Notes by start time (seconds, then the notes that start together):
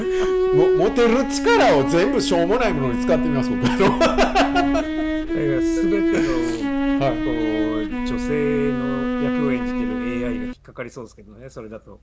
0.00 F#4
0.83 C#4
2.61 B3
4.36 C#4
4.81 D#4
5.28 E4
6.59 C#4
7.02 D#4
7.90 B3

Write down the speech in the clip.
も持てる力を全部しょうもないものに使ってみます僕。だから全てのはい。こう女性の役を演じてる AI が引っかかりそうですけどね、それだと。